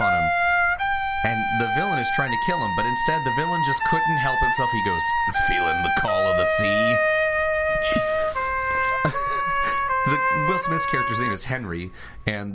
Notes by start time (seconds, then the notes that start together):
0.00 F5
0.78 G5
2.27 A#5
3.80 A5
4.56 A#5
5.33 G5
6.07 D#5
8.34 C5
9.12 C#5
9.88 C5
10.62 C#5